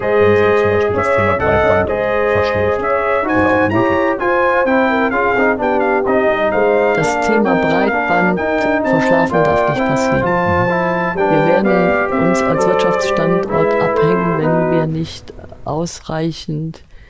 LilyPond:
<<
  \new Staff \with { instrumentName = "trumpet" } { \time 4/4 \tempo 4 = 129 dis''2 e''4 fis''4 | dis''2 e''4 gis''4 | ais''4 gis''4 g''4 f''4 | g''8 f''8 dis''4 f''2 |
g''4 f''4 g''4 a''4 | g''2 a''2 | g''4 f''4 e''4 d''4~ | d''4 e''4 c''4 b'4 | }
  \new Staff \with { instrumentName = "horn" } { \time 4/4 c''2 cis''4 dis''4 | c''2 cis''4 c''4 | cis''4 c''4. ais'8 gis'4 | g'2 c''4 ais'4~ |
ais'2. c''4 | d''4 c''2. | b'4 d''4 c''2~ | c''4 b'4~ b'16 a'8 g'16 fis'4 | }
  \new Staff \with { instrumentName = "trombone" } { \time 4/4 gis'2. a'4 | gis'2. fis'4 | g'4 f'4 e'4 f'8 dis'8 | d'4 dis'2 d'4 |
dis'4 d'4 dis'2 | f'4 e'4 f'4 e'4 | d'4 g'2 a'4 | g'4 e'2 dis'4 | }
  \new Staff \with { instrumentName = "tuba" } { \time 4/4 gis2 cis'4 c,8 cis'8 | gis2 cis'4 dis'4 | e'4 f'4 c'4 cis'8 c'8 | b4 c'8 g8 gis4 ais4 |
c'4 ais4 dis'8 d'8 c'4 | ais4 c'4 f2 | g4 b4 c'4 fis4 | g4 gis4 a4 b4 | }
>>